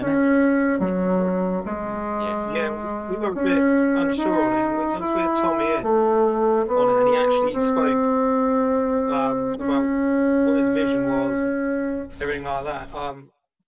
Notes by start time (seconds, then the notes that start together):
0.00 C#4
0.79 F#3
1.65 G#3
3.34 C#4
4.16 D#4
4.99 E4
5.83 A3
6.67 B3
7.53 C4
9.58 C#4